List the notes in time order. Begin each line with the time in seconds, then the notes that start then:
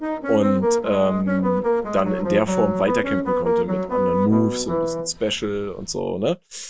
0.00 D#4
0.22 C#4
0.41 C4
0.60 A#3
0.83 G#3
1.25 C#4
1.41 B3
1.63 A#3
1.83 G#3
2.04 F#3
2.23 F3
2.46 F#3
2.85 B3
3.03 C#4
3.25 B3
3.43 A#3
3.67 F#3
3.88 B3
4.29 B2
4.66 E3